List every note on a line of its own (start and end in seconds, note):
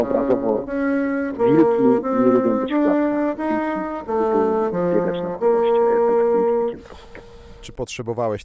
0.00 0.65 C#3
0.65 1.33 C#4
1.37 2.01 A#3
2.01 2.69 C4
2.69 3.36 D4
3.36 4.04 D#4
4.07 4.71 A3
4.71 5.38 F3
5.39 6.74 A#3